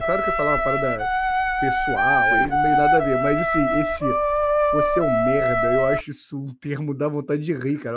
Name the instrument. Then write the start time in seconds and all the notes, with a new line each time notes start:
flute
0.00 E5
0.98 F#5
1.96 G5
2.50 F#5
2.98 E5
4.00 D5
5.00 E5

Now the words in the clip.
Claro que eu falar uma parada pessoal, sim, aí meio nada a ver. Mas assim, esse você é um merda, eu acho isso um termo da vontade de rir, cara.